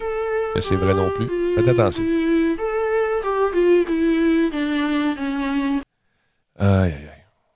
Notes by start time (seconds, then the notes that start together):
0.00 A4
0.64 G4
1.28 F4
1.95 E4
2.58 A4
3.22 G4
3.52 F4
3.87 E4
4.51 D4
5.16 C#4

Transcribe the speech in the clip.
que c'est vrai non plus. Faites attention. Aïe, aïe, aïe.